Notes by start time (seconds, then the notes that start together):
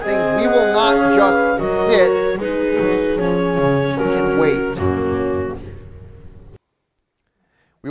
0.00 C4 G#4 D#5 G#5
0.43 F#5
0.79 C#4 C#5 F5
1.20 B4
1.57 F#3 F#4 A#4 D#5
1.98 C#5
2.37 G#3 D#4 G#4 B4
2.79 F#3
3.18 F3 C#4 C#5
3.58 C#3
3.97 F#3 F#4 A#4
4.76 F#2 A#3 C#4 F#4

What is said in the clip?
things, we will not just sit and wait we